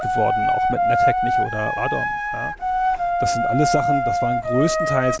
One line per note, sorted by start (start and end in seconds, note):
0.00 0.74 F#5
0.75 1.10 F5
1.10 1.44 F#5
1.44 2.55 G#5
2.59 2.96 F#5
2.97 4.43 F5
4.43 5.17 D#5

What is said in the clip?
geworden, auch mit NetHack nicht oder Adam. Ja. Das sind alles Sachen, das waren größtenteils